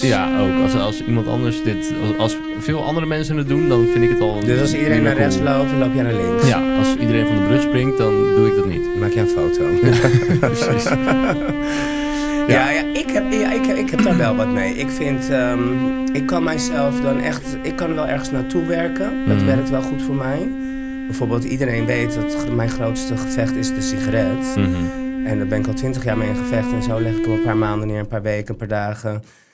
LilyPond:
\new Staff \with { instrumentName = "viola" } { \time 4/4 \tempo 4 = 69 c'4 dis'2. | f'4 dis'4 c'4 ais8 c'8 | d'4 g'4 f'2 | ais8 c'8 d'2 c'4 |
b4 c'2 b4 | c'1~ | c'4 d'4 c'2~ | c'2 b4 e'4 | }